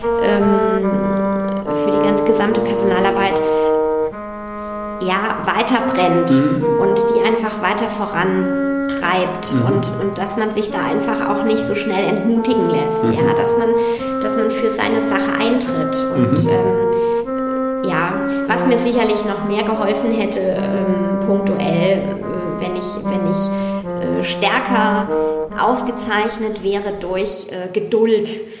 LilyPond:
\new Staff \with { instrumentName = "bassoon" } { \time 4/4 \tempo 4 = 73 ais8 a8 g4 d4 ais,4 | dis4 gis2 c'4 | ais4 gis4 cis'4 gis4~ | gis4 cis'2 a4 |
ais4 c'4 cis'4 c'4 | ais4 c'4 cis'8 f8 gis4 | cis4 g2 gis4 | g4 f4 g8 dis8 gis4 | }